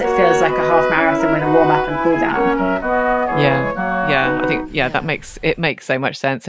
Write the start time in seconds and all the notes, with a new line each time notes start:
0.00 A#3 F#4 C#5 F#5
0.46 B3 B4 D#5
0.94 C#4 E4 E5
1.18 A#4
1.37 D#4 F#4 B4 F#5
1.87 E4 G#5
2.10 G#4
2.31 A#3 C#4 C#5 F#5
2.56 F#3 A#4 E5
2.81 B3 F#4 D#5
3.26 E3 G#4 C#5
3.49 A#3
3.59 G#3
3.74 F#3 A#3 F#4
4.18 B2 D#4 B4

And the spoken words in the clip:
It feels like a half marathon with a warm up and cool down. Yeah. Yeah. I think yeah, yeah, that makes it makes so much sense.